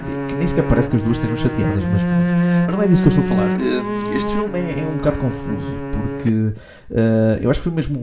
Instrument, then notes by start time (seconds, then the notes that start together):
cello
0.00 C#3
0.89 D#3
1.79 F3
2.71 F#3
3.59 G#3
4.47 C#3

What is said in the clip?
nem sequer parece que as duas estejam chateadas, mas pronto. Mas não é disso que eu estou a falar. Uh, este filme é, é, um bocado confuso, porque uh, eu acho que foi mesmo